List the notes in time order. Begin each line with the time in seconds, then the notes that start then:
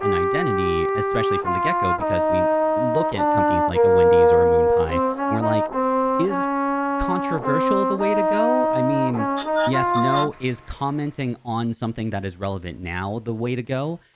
0.00 G4
1.44 F4
1.99 D#4
3.17 D4
3.73 A#3
4.88 C4
5.16 C#4
5.40 D#4
5.72 C4
6.27 C#4
7.43 C4
7.98 D#4
9.17 C#4
9.44 D#4
9.72 F4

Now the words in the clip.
an identity, especially from the get go, because we look at companies like a Wendy's or a Moon Pie, and we're like, is controversial the way to go? I mean, yes, no. Is commenting on something that is relevant now the way to go?